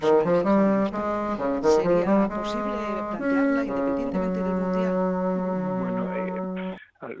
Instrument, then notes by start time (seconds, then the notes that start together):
bassoon
0.01 D#3
0.24 F3
0.43 G3
0.92 G#3
1.38 C#3
1.62 D#3
1.83 F3
2.05 G3
2.28 G#3
3.18 C#4
3.66 C#3
4.12 F#3